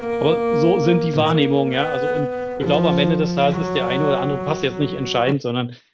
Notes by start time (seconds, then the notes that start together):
0.00 A#3
1.74 B3
2.65 F3
3.53 F#3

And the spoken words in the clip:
Aber so sind die Wahrnehmungen, ja. Also, und ich glaube, am Ende des Tages ist der eine oder andere Pass jetzt nicht entscheidend, sondern